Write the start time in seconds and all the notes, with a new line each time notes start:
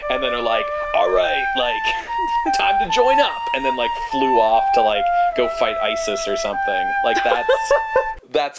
0.01 D5
1.22 G5
1.61 A5
2.07 A#5
2.45 G5
2.88 A5
3.27 A#5
4.09 A5
4.50 G5
4.92 F5
5.31 E5
6.51 G5
7.33 A5